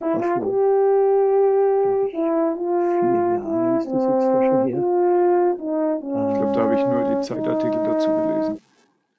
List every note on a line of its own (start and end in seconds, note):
0.01 0.19 E4
0.19 0.41 F4
0.42 2.13 G4
2.13 2.55 E4
2.55 3.41 F4
3.42 3.85 E4
3.85 4.70 C4
4.72 5.58 F4
5.58 6.00 D#4
6.00 7.28 C#4
7.28 8.57 D#4